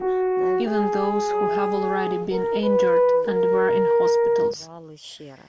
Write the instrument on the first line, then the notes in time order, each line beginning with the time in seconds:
horn
0.00 F#4
0.65 G#4
2.31 A#4
2.61 B4
3.24 A#4